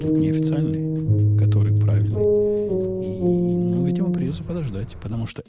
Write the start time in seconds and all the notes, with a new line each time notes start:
0.00 D#3
1.06 G#2
2.14 G#3
2.67 F#3
3.19 F3